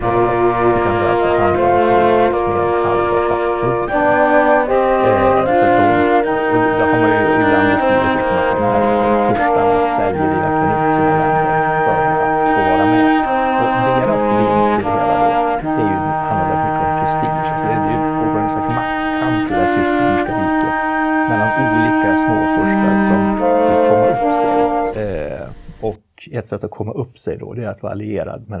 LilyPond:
<<
  \new Staff \with { instrumentName = "flute" } { \time 4/4 \tempo 4 = 77 d''4. dis''8 f''4 d''4~ | d''4 g''4 dis''4 f''4 | g''2. f''4~ | f''4 g''2.~ |
g''2 gis''4 f''4 | g''1~ | g''4 f''4 g''2~ | g''2 f''2 | }
  \new Staff \with { instrumentName = "horn" } { \time 4/4 ais'2 c''4 ais'4~ | ais'4 d''4 c''4. ais'8~ | ais'2 c''2 | ais'1~ |
ais'4 c''2 ais'4~ | ais'1~ | ais'1~ | ais'2 c''4 ais'4 | }
  \new Staff \with { instrumentName = "saxophone" } { \time 4/4 f'1~ | f'4 d'4 g'4 f'4 | dis'1 | d'4 dis'2.~ |
dis'2. d'4 | dis'1~ | dis'4 f'4 dis'2~ | dis'2. d'4 | }
  \new Staff \with { instrumentName = "cello" } { \time 4/4 ais,4 ais4 a4 ais4~ | ais4 b4 c'4 d'4 | dis'4. d'8 c'8 ais8 gis4 | ais4 dis2. |
dis'4 c'4 gis4 ais4 | dis1 | dis'4 d'4 dis'2~ | dis'4 g4 a4 ais4 | }
>>